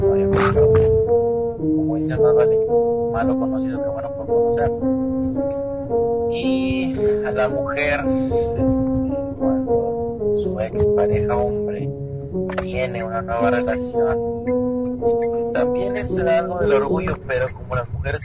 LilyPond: \new Staff \with { instrumentName = "tuba" } { \time 4/4 \tempo 4 = 112 g4 a4 ais4 dis4 | a4 ais4 c'4 cis'4 | ais4 c'4 cis'4 ais4 | c'4 gis4 cis'4 c'8 ais8 |
c'4 cis'8 c'8 ais4 gis8 fis8 | gis2 cis4 fis4~ | fis4 b4 ais4 b4 | ais4 b4 fis4 gis8 fis8 | }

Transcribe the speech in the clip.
rollo. Pero, como dicen, más vale malo conocido que bueno por conocer, ¿no? Y a la mujer, su ex pareja hombre tiene una nueva relación, este, también es algo del orgullo, pero como las mujeres